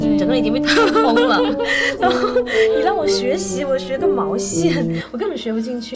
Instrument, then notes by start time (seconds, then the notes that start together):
tuba
0.00 D4
1.48 C#4
2.01 B3
2.51 A3
3.01 G3
3.48 F#3
3.99 G3
4.52 E3